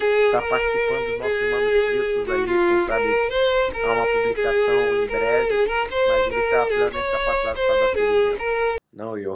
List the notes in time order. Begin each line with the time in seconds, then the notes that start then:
0.00 G#4
0.38 A#4
1.22 G#4
2.26 F#4
2.47 F4
2.90 A#4
3.29 C5
3.73 A#4
4.35 G#4
5.08 A#4
5.50 G#4
5.67 A#4
5.90 C5
6.30 A#4
6.70 G#4
6.92 C#5
7.55 C5
7.94 G#4
8.38 A#4